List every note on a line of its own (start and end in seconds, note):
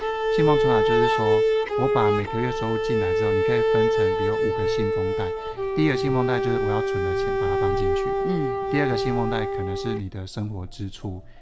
0.00 1.67 A4
1.68 2.24 G#4
2.25 5.55 A4
5.55 9.99 G4